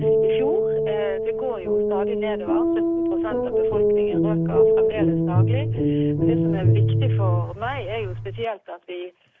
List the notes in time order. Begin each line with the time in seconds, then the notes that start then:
0.00 A3
1.64 G#3
2.47 E4
3.30 B3
3.51 A3
3.72 G#3
4.11 E3
4.52 A3
4.97 E3
5.33 A2
5.76 D3
6.18 E3
6.62 A2